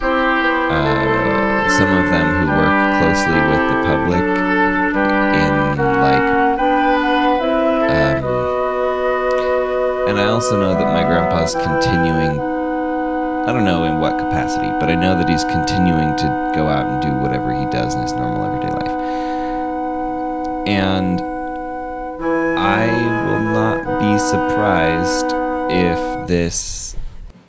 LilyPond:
<<
  \new Staff \with { instrumentName = "flute" } { \time 4/4 \tempo 4 = 73 c''2. b'4 | a'2 b'4 fis''4 | g''8 fis''8 e''4 dis''2~ | dis''4 e''4 g''4 fis''4~ |
fis''1~ | fis''1~ | fis''2. gis''4~ | gis''4 fis''2. | }
  \new Staff \with { instrumentName = "oboe" } { \time 4/4 g'4 a'2 g'4~ | g'4 a'4 g'4 fis'4 | b'4. a'8 b'2~ | b'1~ |
b'1~ | b'1~ | b'1~ | b'1 | }
  \new Staff \with { instrumentName = "clarinet" } { \time 4/4 e'2 d'2 | e'4 d'2 cis'4 | d'4 e'4 fis'2~ | fis'4 b4 e'4 dis'4~ |
dis'1~ | dis'1~ | dis'2. e'4~ | e'4 dis'2. | }
  \new Staff \with { instrumentName = "bassoon" } { \time 4/4 c'8 b8 a8 g8 fis4 g4 | c4 fis4 g4 ais4 | b4 c'4 b2~ | b4 g8 fis8 e4 b4~ |
b1~ | b1~ | b2. e8 fis8 | gis8 e8 b2. | }
>>